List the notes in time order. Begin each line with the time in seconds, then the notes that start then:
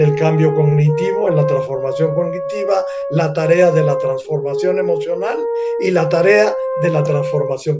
0.00 G#4
0.85 A#4
1.25 C5
1.71 C#5
3.38 C5
4.24 G#4
5.08 A#4
5.92 C5